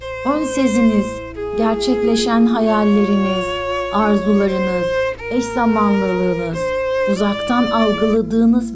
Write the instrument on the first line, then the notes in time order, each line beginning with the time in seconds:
violin
0.00 C5
1.34 G#4
2.66 C#5
4.47 C5
5.18 A#4
6.53 C5
7.16 D5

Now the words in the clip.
ön seziniz, gerçekleşen hayalleriniz, arzularınız, eş zamanlılığınız, uzaktan algıladığınız